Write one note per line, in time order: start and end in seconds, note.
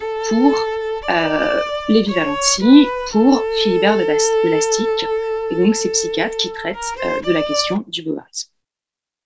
0.00 1.01 A4
1.01 2.05 D5
2.08 2.59 C#5
2.60 3.11 B4
3.11 6.73 A4
6.73 6.96 A#4
6.96 7.22 C5
7.23 7.75 D5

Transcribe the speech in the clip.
pour Lévi Valenti, pour Philibert de, Lastic, et donc ces psychiatres qui traitent euh, de la question du bovarisme.